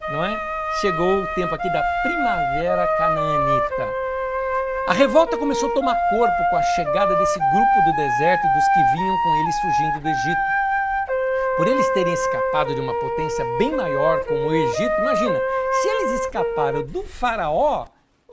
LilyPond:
\new Staff \with { instrumentName = "flute" } { \time 4/4 \tempo 4 = 114 dis''2. f''4~ | f''4 dis''4 d''4 c''4~ | c''2 ais'4 f''4~ | f''4 d''4 g''4 gis''4 |
g''4 ais''4 gis''4 g''4~ | g''4 c''2. | ais'2 c''4 ais'4 | dis''4 c''2 ais'4 | }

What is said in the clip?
não é? Chegou o tempo aqui da primavera canaanita. A revolta começou a tomar corpo com a chegada desse grupo do deserto e dos que vinham com eles fugindo do Egito. Por eles terem escapado de uma potência bem maior como o Egito, imagina, se eles escaparam do faraó,